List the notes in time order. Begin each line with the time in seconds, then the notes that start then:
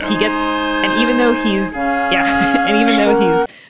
0.00 G#3 D#4 C5 G#5
1.72 C#3 C#4 G#4 F5
2.60 C#4
3.03 A#3 A#4 F#5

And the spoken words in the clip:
And he gets and even though he's yeah, and even though he's